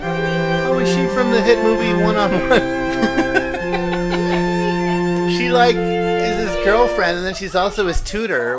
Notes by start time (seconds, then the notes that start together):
0.00 E3 G4 C5 G5
0.70 F3 A5
1.08 G3
1.43 A3 F4
1.81 F3
2.15 C3 E4 G5
3.59 F3 F4 A5
5.70 A4 F5
6.42 A#3 A#4 D5